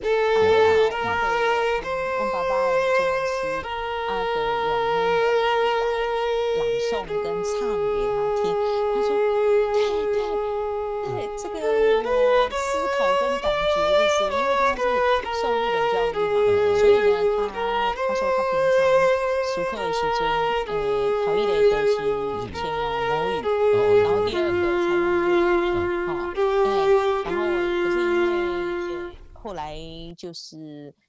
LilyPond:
\new Staff \with { instrumentName = "violin" } { \time 4/4 \tempo 4 = 66 a'4 ais'4 c''2 | ais'2.~ ais'8. gis'16~ | gis'1~ | gis'8. a'8 b'8 cis''4 d''4 cis''16~ |
cis''16 b'8 ais'4 gis'4. ais'8 c''16~ | c''4.~ c''16 ais'4 gis'4~ gis'16~ | gis'8. ais'4 gis'4 f'4~ f'16~ | f'4 g'4 f'2 | }